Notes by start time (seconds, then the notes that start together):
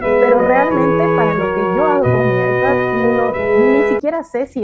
0.00 G#3 B3 B4 E5
0.36 F#3 D#5
0.68 E3 G#4 C#5
1.35 F#3 F#4 A#4
2.01 B2 B4 D#5
2.67 B3
3.01 A#3
3.32 G#3 G#4 E5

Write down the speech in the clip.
pero realmente para lo que yo hago con mi iPad, no, ni siquiera sé si